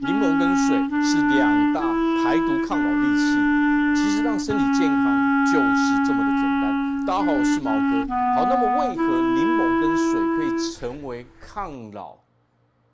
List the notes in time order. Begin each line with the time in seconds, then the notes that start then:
0.00 C#4
0.89 D4
1.77 E4
2.69 D4
4.46 C#4
7.16 D4
7.61 C#4
8.06 B3
8.95 E4